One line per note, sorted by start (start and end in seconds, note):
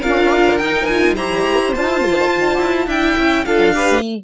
0.00 0.60 D4
0.00 0.61 F4
0.00 1.14 A#4
0.00 0.57 F5
0.57 1.16 D#4
0.57 0.88 D#4
0.57 0.85 G5
0.85 1.17 F4
0.85 1.14 G#5
1.15 1.73 E4
1.15 1.75 G4
1.15 2.86 C5
1.15 1.73 A#5
1.75 2.58 F4
1.75 2.88 F4
1.75 2.89 A5
2.58 2.86 E4
2.86 3.15 D4
2.86 3.45 E4
2.86 3.44 E5
2.86 3.45 G5
3.17 3.46 C#4
3.45 4.02 D4
3.45 3.73 F4
3.45 3.75 A4
3.45 4.02 F5
3.73 4.02 G4
3.73 4.02 B4